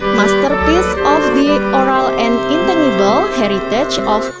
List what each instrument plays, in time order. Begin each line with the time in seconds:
0.00 bassoon G3, clarinet G4, oboe B4, flute D5
0.48 bassoon F#3, clarinet A4, oboe A4
0.74 oboe B4
0.95 bassoon D3, clarinet G4, oboe C5
1.19 clarinet F#4
1.44 bassoon G3, clarinet G4, oboe B4
1.93 bassoon C3, oboe C5, flute E5
3.84 bassoon C4